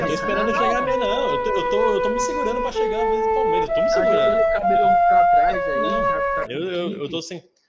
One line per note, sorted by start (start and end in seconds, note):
0.00 0.86 C#5
0.86 2.71 B4
2.74 3.66 A4
3.67 4.59 E5
4.61 5.52 F5
5.52 6.44 C#5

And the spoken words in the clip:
eu tô esperando Calma. chegar a minha, não. Eu tô, eu, tô, eu tô me segurando pra chegar a vez do Palmeiras. Eu tô me Tá jogando segurando. o cabelo pra trás aí. Não, tá, tá Eu, eu, eu, tô, sen-